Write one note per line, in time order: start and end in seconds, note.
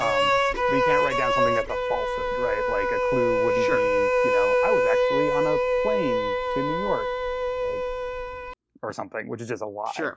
0.00 0.54 C#5
0.56 1.10 B4
1.10 1.65 C#5
1.69 8.53 B4